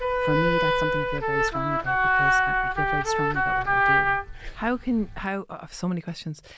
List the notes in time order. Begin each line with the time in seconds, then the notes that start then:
0.00 B4
1.21 A4
1.52 E4
1.85 F#4
2.75 G4
3.04 A4
3.34 F#4
3.65 G4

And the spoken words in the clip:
for me, that's something I feel very strongly about because I, I feel very strongly about what I do. How can how I have so many questions.